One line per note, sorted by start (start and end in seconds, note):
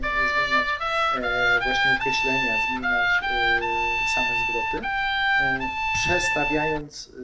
0.02 0.79 D5
0.79 1.19 E5
1.22 1.60 F5
1.60 1.99 G5
1.99 2.79 A5
2.82 3.21 F5
3.21 3.61 G5
3.61 4.81 A5
4.82 5.59 G5
5.59 6.79 A5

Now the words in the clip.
zmieniać, e, właśnie określenia, zmieniać e, same zwroty, przestawiając